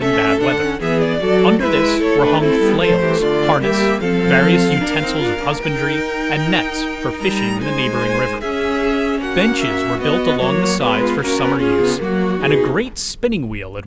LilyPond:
<<
  \new Staff \with { instrumentName = "violin" } { \time 4/4 \tempo 4 = 150 e''4 fis''4 e''8 d''4. | e''4 cis''8 b'8 a'4 c''4 | d''4 e''4 f''2~ | f''2 g''2~ |
g''2 ais''4 gis''4~ | gis''4 e''2 fis''4 | e''4 dis''4 cis''4 b'4 | ais'4 gis'4 fis'4 gis'4 | }
  \new Staff \with { instrumentName = "violin" } { \time 4/4 a'2 gis'4 a'4 | b'4 a'4 e'4 a'8 g'8 | f'4 g'4 a'2 | ais'1~ |
ais'2. c''4~ | c''4 gis'2 fis'4~ | fis'2.~ fis'8 f'8 | fis'4 f'4 fis'2 | }
  \new Staff \with { instrumentName = "viola" } { \time 4/4 cis'4 d'8 cis'8 b4 fis'4 | e'4. d'8 c'8 b8 a4~ | a4 ais4 c'2 | d'8 dis'8 f'8 d'8 dis'2~ |
dis'1~ | dis'4 cis'2.~ | cis'4 b4 ais4 b4 | cis'4. b8 ais4 dis'4 | }
  \new Staff \with { instrumentName = "cello" } { \time 4/4 a4 d4 e4 fis4 | gis4 a4. g8 f8 e8 | d4 g4 f2 | ais8 c'8 d'8 ais8 dis'2~ |
dis'2 g4 gis4~ | gis4 cis'2 ais4~ | ais4 b4 fis4 gis4 | ais8 b8 cis'8 cis8 fis4 b,4 | }
>>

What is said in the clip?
in bad weather. Under this were hung flails, harness, various utensils of husbandry, and nets for fishing in the neighboring river. Benches were built along the sides for summer use, and a great spinning wheel at